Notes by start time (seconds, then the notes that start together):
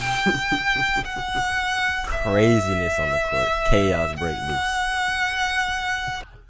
0.00 G5
1.04 F#5
2.11 E5
4.16 F#5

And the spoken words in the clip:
craziness on the court. Chaos break loose.